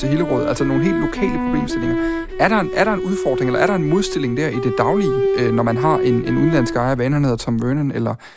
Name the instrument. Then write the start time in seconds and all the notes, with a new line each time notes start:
viola
0.00 D4
0.58 E4
1.14 B3
1.69 E4
2.30 F#4
4.52 G4
5.67 F#4
6.24 E4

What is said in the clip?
til Hillerød? Altså nogle helt lokale problemstillinger. Er der, en, er der en udfordring, eller er der en modstilling der i det daglige, når man har en, en udenlandsk ejer, hvad han hedder Tom Vernon eller,